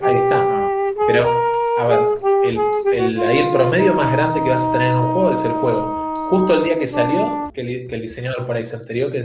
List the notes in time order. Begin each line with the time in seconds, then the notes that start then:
0.00 G4
0.95 G#4
1.22 A#4
1.86 G#4
2.20 G4
2.53 G#4
2.82 G4
2.94 F#4
3.12 F4
3.73 D#4
6.88 D4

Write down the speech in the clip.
Ahí está. no, Pero, a ver, el, el- ahí el promedio más grande que vas a tener en un juego es el juego. Justo el día que salió, que el, que el diseñador por ahí se enteró que